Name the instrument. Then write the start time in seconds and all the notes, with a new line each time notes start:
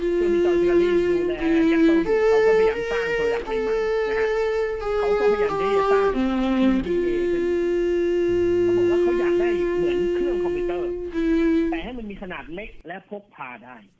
viola
0.00 F4
1.39 E4
2.05 A4
2.72 A#4
3.46 A4
4.80 G#4
5.48 G4
6.13 C4
6.86 F4
11.13 E4